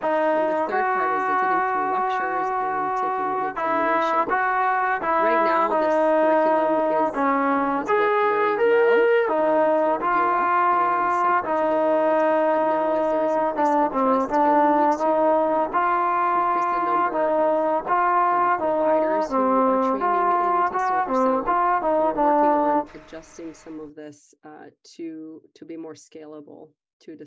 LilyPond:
\new Staff \with { instrumentName = "trombone" } { \time 4/4 \tempo 4 = 84 dis'4 fis'2.~ | fis'4 e'4 fis'4 e'4 | dis'2 cis'4 gis'4 | ais'4 dis'4 f'2 |
dis'2. d'8 c'8 | d'4 dis'4 f'2 | dis'4 f'4 dis'4 c'4 | f'4 fis'8 c'8 f'8 dis'8 d'4 | }